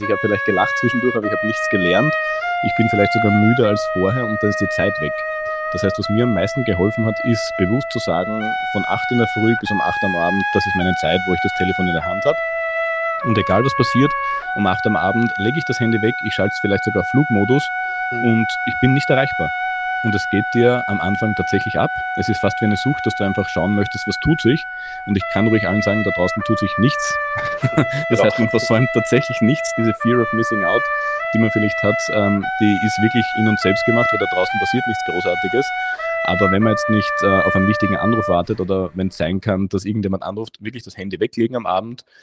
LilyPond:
\new Staff \with { instrumentName = "trumpet" } { \time 4/4 \tempo 4 = 50 cis''4 dis''4 f''4 dis''4~ | dis''4 e''2 fis''4 | gis''4 fis''4 e''4 cis''4 | fis''1~ |
fis''1~ | fis''4 e''4 d''4 e''4~ | e''4 d''4 e''4 fis''4 | e''8 fis''16 g''16 fis''4 e''8 d''4. | }